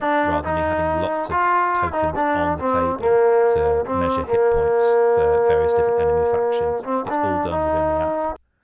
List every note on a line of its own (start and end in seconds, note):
0.00 0.43 D4
0.43 1.29 D#4
1.30 1.92 F4
1.92 2.13 D#4
2.15 2.58 D4
2.58 2.99 C4
2.99 3.85 A#3
3.85 4.26 C4
4.26 6.83 A#3
6.84 7.05 C4
7.09 7.50 D4
7.50 8.36 D#4